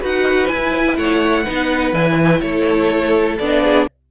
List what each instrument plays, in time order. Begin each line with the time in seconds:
0.00 cello D#4, viola F#4, violin B4 F#5
0.48 viola E4, cello E4, violin G#5
0.96 cello A3, violin C#5 F#5
1.43 cello B3, viola D#4, violin B4
1.92 cello E3, viola E4, violin G#5
2.40 cello A3, violin A4 C#5
3.38 cello B3, viola D4, violin D5
3.63 violin G#4